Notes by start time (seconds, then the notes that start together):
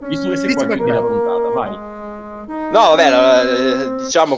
0.00 C#4
0.78 A#3
1.64 G#3
2.47 D#4
2.92 C#4
3.33 C4